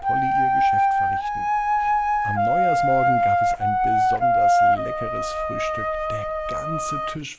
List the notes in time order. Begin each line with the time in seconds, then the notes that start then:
0.00 G5
1.19 G#5
2.36 F5
3.58 F#5
4.19 F5
4.76 D#5